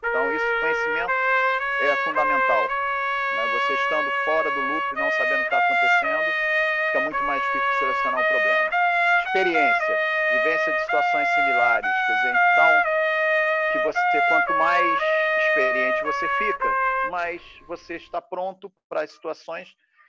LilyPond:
\new Staff \with { instrumentName = "trumpet" } { \time 4/4 \tempo 4 = 112 ais'2 c''4 cis''4 | c''4 cis''2.~ | cis''4~ cis''16 dis''4 f''4 dis''8.~ | dis''4~ dis''16 cis''2 dis''8.~ |
dis''16 f''4 fis''8 f''8 dis''4.~ dis''16~ | dis''16 f''4.~ f''16 fis''4 f''4 | dis''2 f''4 cis''4 | dis''2 cis''4 c''4 | }